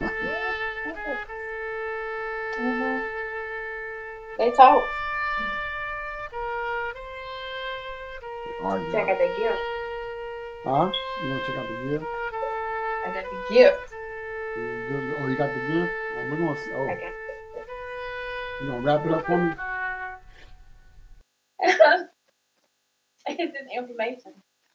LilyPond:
\new Staff \with { instrumentName = "oboe" } { \time 4/4 \tempo 4 = 95 a'4. gis'8 a'2~ | a'2. d''4~ | d''2 ais'4 c''4~ | c''4 ais'2.~ |
ais'4 c''2 ais'8 a'8~ | a'4 b'4 a'2~ | a'1 | b'2 a'8 g'8 fis'4 | }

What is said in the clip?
Yeah. Mm-hmm. They talk. They argue. Check out the gift. Huh? You want to check out the gift? I got the gift. You do- you- oh, you got the gift? Oh, we're gonna. Oh, I got the gift. you gonna wrap it up for me? it's just information.